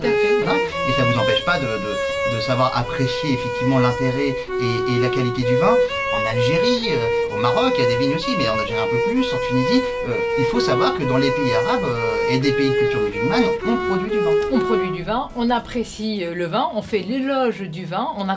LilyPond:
\new Staff \with { instrumentName = "violin" } { \time 4/4 \tempo 4 = 128 gis'4 ais'8 cis''4 c''8 cis''4~ | cis''2 b'2~ | b'4. fis'2 b'8~ | b'8 cis''4 b'4 ais'4 b'8~ |
b'4. cis''4 ais'4 b'8~ | b'4. ais'4 fis'4 b'8~ | b'4. ais'4 gis'4. | ais'4 fis'4 gis'4 fis'4 | }